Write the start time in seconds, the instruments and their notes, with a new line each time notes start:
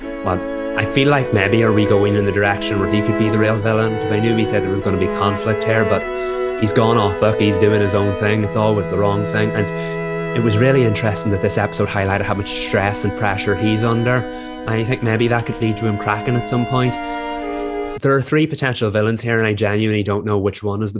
0.00 cello A3, viola C#4, violin E4 C#5
1.18 viola D#4, violin F#4 B4
2.40 cello G#3, viola E4, violin B4 E5
3.60 cello D#3, viola A4, violin F#5
4.21 viola F#4
4.80 cello G#3, viola G#4, violin E5
5.41 cello A3
6.00 cello B3, viola F#4
6.63 viola G#4
7.20 viola A4, violin D#5
7.78 viola B4
8.10 viola A4
8.40 cello E3, viola G#4, violin E5
12.01 cello B3, viola D#4, violin F#5
15.00 cello A#3
15.60 cello G#3, violin F5
16.82 cello A#3, viola D4, violin A#4
17.41 violin G#4